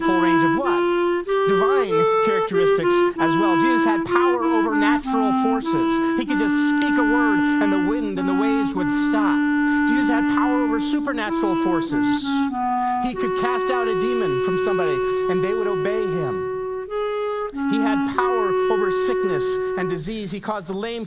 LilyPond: \new Staff \with { instrumentName = "clarinet" } { \time 4/4 \tempo 4 = 96 e'4 f'4 g'4 a'4 | g'8 f'8 e'4. f'8 e'8 d'8 | c'4 e'4 d'2~ | d'4 cis'4 d'2~ |
d'2 e'4 d'8 cis'8 | b4 fis'2.~ | fis'2. gis'4 | cis'4 fis'2. | }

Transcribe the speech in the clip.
full range of what? Divine characteristics as well. Jesus had power over natural forces. He could just speak a word and the wind and the waves would stop. Jesus had power over supernatural forces. He could cast out a demon from somebody and they would obey him. He had power over sickness and disease. He caused the lame